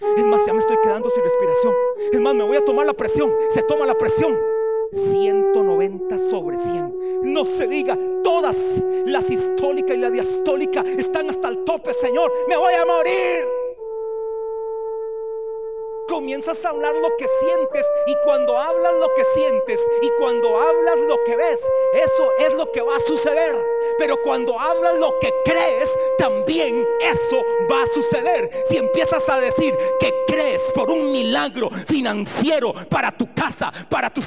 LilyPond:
\new Staff \with { instrumentName = "horn" } { \time 4/4 \tempo 4 = 61 gis'8 a'8 b'4 gis'4 a'4~ | a'4 g'4 fis'8 f'8 fis'4~ | fis'1 | b'2 a'2~ |
a'4 ais'8 c''8 d''4 c''4 | ais'2 c''4 ais'4~ | ais'4 c''2 ais'4~ | ais'4 c''2. | }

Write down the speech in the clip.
Es más, ya me estoy quedando sin respiración. Es más, me voy a tomar la presión. Se toma la presión. 190 sobre 100. No se diga, todas la sistólica y la diastólica están hasta el tope, Señor. Me voy a morir comienzas a hablar lo que sientes y cuando hablas lo que sientes y cuando hablas lo que ves, eso es lo que va a suceder. Pero cuando hablas lo que crees, también eso va a suceder. Si empiezas a decir que crees por un milagro financiero para tu casa, para tus